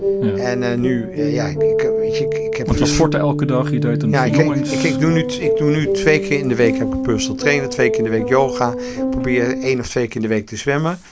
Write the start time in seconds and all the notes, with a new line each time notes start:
0.00 G3
0.80 F#3
1.14 D3
1.55 A3
2.72 D3
4.28 D4
4.67 C4
5.07 B3
5.40 A3
5.84 G3
6.61 C4
7.40 B3
7.77 A3
8.17 B3
8.96 C4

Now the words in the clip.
ja. En nu, eh, ja, ik, ik, weet je, ik, ik heb... Want je sportte elke dag, je deed een ja, ik, ik, verjongings... ik, ik doe nu, ik doe nu twee keer in de week heb ik een personal trainer, twee keer in de week yoga. Ik probeer één of twee keer in de week te zwemmen.